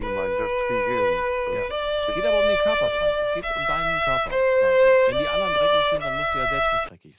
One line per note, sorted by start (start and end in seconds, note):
0.02 1.70 B4
1.70 3.41 D5
3.42 4.28 E5
4.31 5.12 C5
5.12 5.97 D5
6.00 6.86 E5